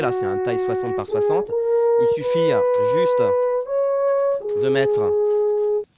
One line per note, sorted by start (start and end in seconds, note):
0.00 1.06 F#4
1.08 1.45 G#4
1.48 2.20 A#4
2.20 3.66 B4
3.66 4.39 C#5
4.40 5.84 G#4